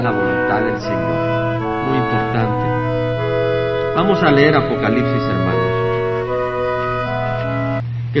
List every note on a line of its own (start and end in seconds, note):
0.00 0.78 B2
0.00 0.81 D#4
0.00 0.80 F#4
0.00 0.78 B4
0.78 1.56 G#3
0.78 2.37 E4
0.78 1.59 B4
0.78 1.60 E5
1.57 2.35 A3
1.57 2.37 C#5
1.57 2.78 F#5
2.37 3.15 B3
2.37 3.15 D#4
2.37 4.70 B4
2.78 6.27 E5
3.15 3.91 E3
3.15 5.46 G#4
3.91 4.69 E4
4.70 5.48 C#4
4.70 6.25 C#5
5.46 6.26 A#3
5.46 7.00 F#4
6.25 7.04 B3
6.25 7.80 B4
6.25 7.05 D#5
7.00 7.80 G#3
7.00 7.39 B3
7.00 7.80 E5
7.42 7.80 C#4